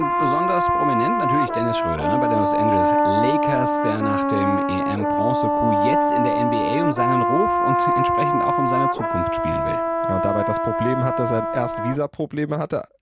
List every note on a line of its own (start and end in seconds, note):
0.00 1.49 F4
1.49 1.99 E4
2.01 3.98 D4
3.98 4.98 C#4
4.99 6.95 D4
6.95 8.95 F4
8.99 11.96 E4